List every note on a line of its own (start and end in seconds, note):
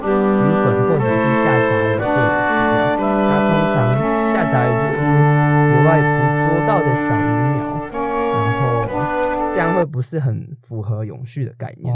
0.00 0.99 G3
0.00 1.02 B3
0.00 0.98 D4
0.00 1.01 G4
0.98 1.98 A3
0.98 2.00 E4
0.98 1.96 A4
0.98 1.99 C5
1.99 2.48 B3
1.99 3.96 D4
1.99 2.97 F#4
1.99 2.97 D5
2.48 2.96 A3
2.96 3.94 G3
2.96 3.96 B4
2.96 4.92 E5
3.95 4.94 A3
3.95 4.94 C#4
3.95 7.92 A4
4.92 6.91 D3
4.92 7.89 D4
4.92 9.82 F#5
6.91 7.90 D4
7.89 8.88 A#3
7.89 8.87 C#4
7.89 8.86 C#5
8.86 9.82 B3
8.86 9.82 D4
8.86 9.36 B4
9.38 9.82 A4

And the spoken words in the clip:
鱼粉或者是下杂鱼作为饲料。那通常下杂鱼就是野外捕捉到的小鱼苗，然后这样会不是很符合永续的概念。